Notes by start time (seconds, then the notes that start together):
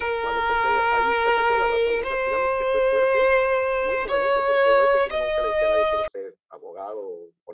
0.00 A#4
2.03 C5
4.08 C#5
5.10 D#5